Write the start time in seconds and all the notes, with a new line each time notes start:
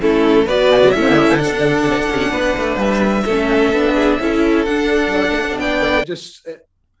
0.00 A3 C#4 E4 A4
0.45 B3 F#4 B4 D5
0.90 C#4 E4 A4 E5
1.36 D4 F#5
2.10 C#4
2.31 B3 B4
2.56 A3
2.76 G3 E5
3.24 A3 A4
3.30 C#4
3.72 B3 D4
3.95 G#4
4.20 C#4 E4 A4
4.65 D4 F#5
5.58 B3 D5 G5